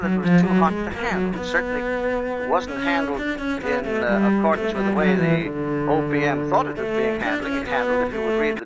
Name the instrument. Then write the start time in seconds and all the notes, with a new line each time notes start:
cello
0.02 F#3
0.23 F3
0.44 F#3
0.68 G#3
0.92 A#3
1.11 F#3
1.36 B3
2.67 C#4
3.17 D4
3.38 C#4
3.61 B3
3.84 A3
4.07 G3
4.56 A3
4.75 G3
4.96 F#3
5.19 E3
5.43 D3
6.75 A3
7.23 D4
7.42 C#4
7.66 B3
8.11 A3